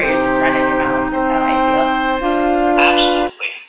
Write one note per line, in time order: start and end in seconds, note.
0.00 1.11 C3
0.00 2.20 D#4
0.00 1.10 G4
0.00 1.09 C5
1.10 2.21 C4
1.10 2.75 C5
1.10 2.19 G5
2.20 3.30 D4
2.20 3.29 F4
2.20 3.29 F5
2.75 3.29 B4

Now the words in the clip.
you're just running your mouth. Is how I feel. Absolutely,